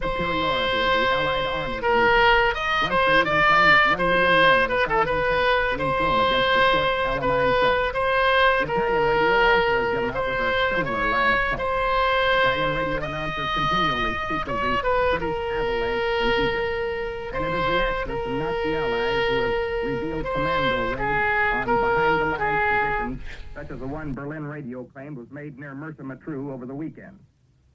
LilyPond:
\new Staff \with { instrumentName = "oboe" } { \time 4/4 \tempo 4 = 83 c''2~ c''8 ais'4 dis''8 | c''8 d''4 c''4 b'16 a'16 b'4 | c''2 b'4 c''4 | ais'2 c''4 cis''4 |
c''2 dis''2 | cis''8 b'8 ais'2. | c''4 ais'2. | c''4 gis'4 ais'4 gis'4 | }